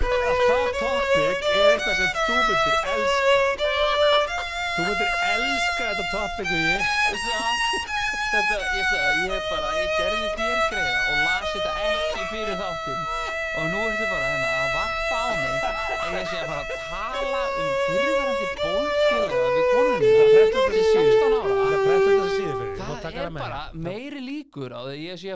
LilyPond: \new Staff \with { instrumentName = "violin" } { \time 4/4 \tempo 4 = 84 b'4 cis''4 d''8 fis''8 e''4 | cis''4 d''4 f''2~ | f''4 g''8 gis''8 ais''4 gis''4 | fis''4 dis''4. e''8 fis''4 |
dis''4 e''2.~ | e''1 | cis''2 d''4 b'4 | a'8. c''16 a'4 g'2 | }